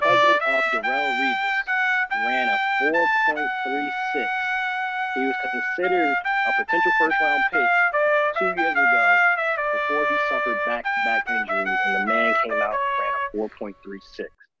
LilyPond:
\new Staff \with { instrumentName = "trumpet" } { \time 4/4 \tempo 4 = 144 d''4 e''4 g''2 | fis''4 g''2 a''4 | fis''1~ | fis''2 f''4 g''4 |
a''4 g''4 f''4 d''4 | e''8 g''8 f''4. e''8 d''4~ | d''2 g''4 fis''8 e''8 | fis''4 e''4 d''8 cis''4. | }